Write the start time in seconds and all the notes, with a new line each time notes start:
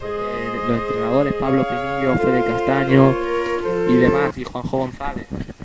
0.00 G#3 G#4 C5 D#5
1.43 C#4 C#5 F5
2.15 A3 F4 C5
2.86 A#3 C#5
3.24 A#4
3.61 F3 A4 C5
4.17 D#4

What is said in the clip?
eh, los entrenadores, Pablo Pinillo, Fede Castaño y demás, y Juanjo González,